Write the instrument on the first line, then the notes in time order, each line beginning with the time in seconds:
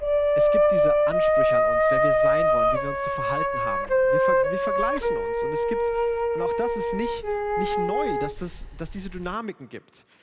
flute
0.00 D5
1.10 D#5
2.75 C#5
3.88 C5
4.43 C#5
5.01 A#4
7.22 G#4